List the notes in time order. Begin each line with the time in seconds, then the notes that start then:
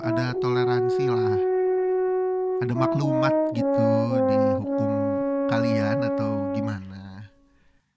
0.00 E4
0.32 F#4
2.74 E4
2.99 D#4
3.53 C#4
4.07 C4
4.61 C#4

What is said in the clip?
Ada toleransi lah. ada maklumat gitu di hukum kalian atau gimana?